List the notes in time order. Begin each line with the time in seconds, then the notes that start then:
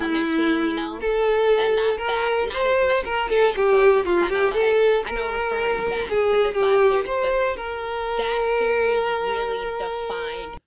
0.00 E4
1.00 A4
1.98 A#4
2.53 C5
3.04 A#4
3.29 A4
3.55 G4
4.05 F4
4.29 G4
4.53 A4
5.06 A#4
6.09 G#4
6.54 G4
7.06 C5
7.56 A#4